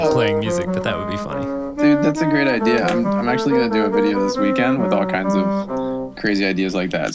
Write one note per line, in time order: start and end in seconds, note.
0.00 0.43 D#3
0.44 0.65 F3
0.65 0.83 F#3
0.83 1.27 G#3
1.29 1.72 C#3
1.76 2.15 D4
2.15 2.58 D#4
2.59 2.80 A3
2.80 3.02 F3
3.02 3.24 G3
3.25 3.47 A3
3.49 3.68 A#3
3.68 3.90 A3
3.90 4.12 A#3
4.13 4.34 B3
4.34 4.77 C4
4.77 5.21 F#3
5.22 5.66 G3
5.66 6.10 C3